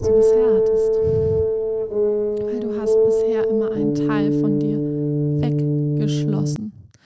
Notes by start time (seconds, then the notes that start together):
0.01 A3
1.89 G#3
2.82 A3
3.75 D3